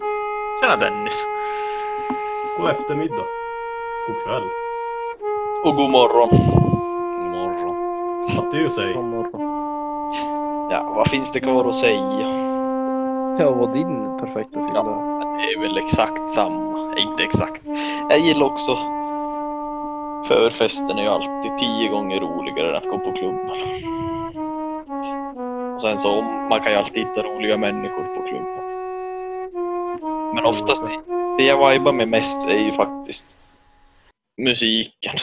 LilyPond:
\new Staff \with { instrumentName = "saxophone" } { \time 4/4 \tempo 4 = 58 gis'2. ais'4~ | ais'4 gis'4 f'2~ | f'4 d'2 c'4~ | c'2 d'4 dis'4~ |
dis'4 d'2. | cis'2 fis'4 e'8 dis'8 | cis'8 b8 cis'4 fis'2~ | fis'8 f'8 dis'4 f'4 cis'4 | }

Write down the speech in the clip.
Tjena Dennis. god eftermiddag. God kväll. Och god morgon. God morgon. Vad du säger. God morgon. Ja, vad finns det kvar att säga? Ja, vad din perfekta fylla? Ja, men det är väl exakt samma. Inte exakt. Jag gillar också förfesten är ju alltid tio gånger roligare än att gå på klubben. Och sen så om- man kan ju alltid hitta roliga människor på klubben. Men oftast det jag vibar med mest är ju faktiskt musiken.